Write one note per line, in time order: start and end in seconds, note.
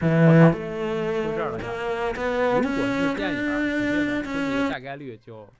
0.01 0.52 E3
0.52 1.58 A3
1.62 2.15 A#3
2.16 2.63 B3
2.63 3.16 C#4
3.18 4.24 D4
4.25 4.73 C#4